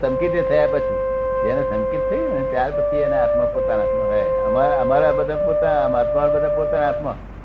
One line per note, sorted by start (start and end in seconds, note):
0.00 2.65 C5
2.70 3.53 D5
3.53 5.30 C5
5.32 7.08 D5